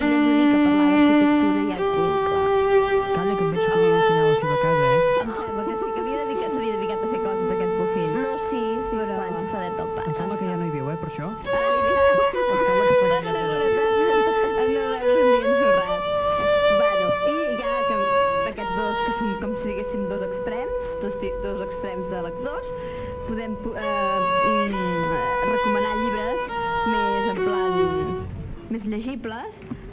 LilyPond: \new Staff \with { instrumentName = "violin" } { \time 4/4 \tempo 4 = 68 d'2 g'2 | a'4 b'4 a'2~ | a'1~ | a'4 cis''4 b'4 a'4~ |
a'4 b'8 cis''8 d''2 | cis''4 ais'4 b'2~ | b'2. cis''4 | b'2 ais'4 fis'4 | }